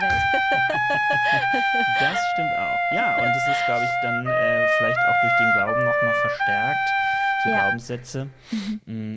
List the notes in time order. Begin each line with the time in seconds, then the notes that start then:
0.00 G5
0.71 G#5
1.41 G5
2.13 F5
4.25 D#5
4.95 F5
5.66 D5
6.39 G5